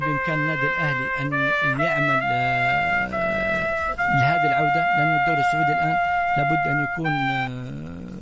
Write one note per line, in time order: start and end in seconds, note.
0.00 1.31 C5
1.31 1.75 D5
1.78 2.20 E5
2.20 3.09 F5
3.11 3.97 E5
3.97 7.04 F5
7.04 7.47 G5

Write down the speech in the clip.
بإمكان النادي الأهلي أن يعمل آه، لهذه العودة؟ لأنه الدوري السعودي الآن لابد أن يكون آه،